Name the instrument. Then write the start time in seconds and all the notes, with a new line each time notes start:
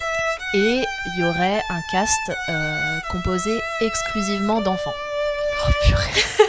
violin
0.00 E5
0.39 F#5
0.75 G5
1.53 A5
2.29 F#5
3.03 E5
4.55 D5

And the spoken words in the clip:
Et il y aurait un cast euh, composé exclusivement d'enfants. Oh purée.